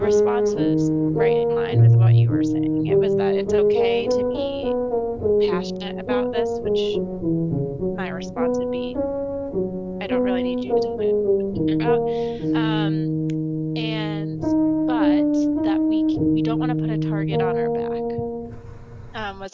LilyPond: \new Staff \with { instrumentName = "tuba" } { \time 4/4 \tempo 4 = 104 gis4 dis4 ais4 ais,4 | dis4 g4 gis8 ais8 b8 cis'8 | b8 ais8 gis8 fis4 b8 ais8 gis8 | fis8 e8 cis8 fis4 b4 cis'8~ |
cis'8 fis4 b4 ais8 gis8 g8 | dis8 ais4 dis2~ dis8~ | dis4 dis'4 d'4 dis'4 | dis2 ais2 | }